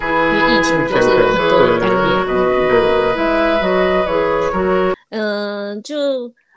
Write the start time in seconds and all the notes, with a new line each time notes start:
0.00 E3 E4 G#4 B4
0.90 D#3 F#4 B4
1.36 E3 G#4 C#5
1.80 F#3 F#4 A#4
2.27 B2 B4 D#5
2.69 A#3
3.13 G#3 E4 E5
3.59 F#3 F#4 D#5
4.05 E3 G#4 C#5
4.52 F#3 F#4 A#4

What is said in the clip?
因为疫情就是有很多改变，嗯嗯，对对，对，好，嗯、呃，就。